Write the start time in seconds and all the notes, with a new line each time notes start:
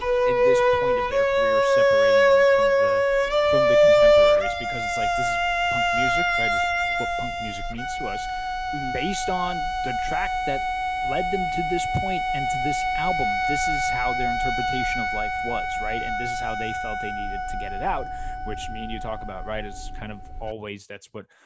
0.00 B4
1.11 C#5
3.30 D5
4.40 F5
7.77 F#5